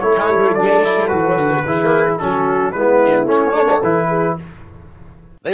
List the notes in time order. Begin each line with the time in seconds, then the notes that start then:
0.00 A3 E4 A4 C#5
0.28 G3
0.54 F#3 D4 D5
0.83 E4
1.07 E3 F#4 B4
1.36 D3
1.65 E3 E4 G#4
2.17 F#3 C#4 F#4 A4
2.71 G#3 B3 E4 B4
3.24 A3 C#4 C#5
3.53 D4 A4
3.82 E3 E4 B4
4.08 G#4